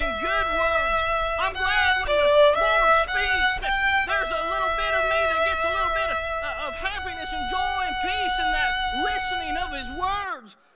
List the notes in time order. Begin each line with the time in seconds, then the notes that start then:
0.00 E5
1.54 F#5
2.07 D5
2.55 E5
3.07 F#5
3.62 G5
4.08 E5
6.94 F#5